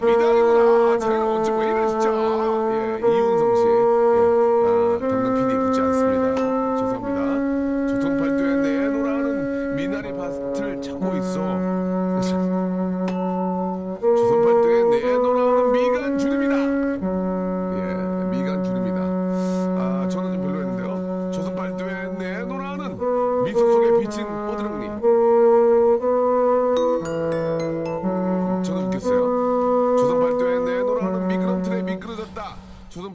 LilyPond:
\new Staff \with { instrumentName = "bassoon" } { \time 4/4 \tempo 4 = 60 ais4 a2 ais4~ | ais4 c'2 cis'4~ | cis'2 cis4 fis4~ | fis2 ais4 b4 |
cis'4 fis2.~ | fis2. b8 ais8 | gis4 ais4 b4 e4 | fis4 b2 fis4 | }